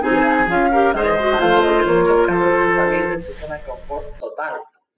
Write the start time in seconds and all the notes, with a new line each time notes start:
0.00 C4 D#4 G#4 G#5
0.47 C#4 F4 F5
0.71 G4 A#4
0.94 G#3 G#4 C5 D#5
1.19 F#4
1.38 A3 F4 F5
1.61 D#5
1.84 A#3 C#5
2.04 A#4
2.28 F3 A4 C5